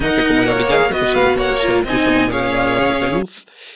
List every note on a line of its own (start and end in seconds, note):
0.00 0.44 D#4
0.00 0.68 A#4
0.00 0.44 D#5
0.00 0.69 F#5
0.44 0.91 A#3
0.44 0.92 C#5
0.68 0.89 G#4
0.68 0.91 F5
0.89 1.37 B3
0.89 1.58 F#4
0.89 1.36 B4
0.89 1.14 D#5
1.14 1.37 F5
1.36 1.83 A#3
1.36 1.82 C#5
1.36 1.58 F#5
1.58 1.85 F4
1.58 1.81 A#5
1.84 2.30 C4
1.84 2.29 D#4
1.84 2.30 D#5
1.84 2.31 G#5
2.29 3.23 C#4
2.29 3.21 G#4
2.29 3.23 C#5
2.29 3.23 F5